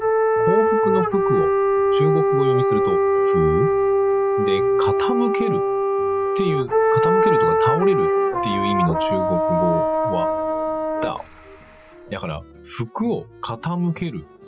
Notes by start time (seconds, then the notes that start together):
0.00 A4
1.10 G4
6.70 A4
7.79 G4
8.33 F4
8.91 D#4